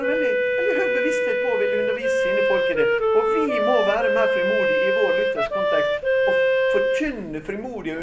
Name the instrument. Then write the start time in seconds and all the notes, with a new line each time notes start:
clarinet
0.00 B4
2.00 C5
2.75 A#4
2.99 A4
3.47 D5
3.98 C5
5.35 E5
5.50 D5
6.02 C5